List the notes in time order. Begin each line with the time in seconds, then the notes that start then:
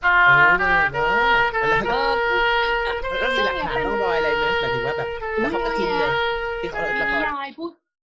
0.02 F4
0.58 G4
0.93 A#4
1.52 A4
1.84 A#4
3.03 C5
3.69 A#4
5.20 A4
5.51 A#4
6.73 G#4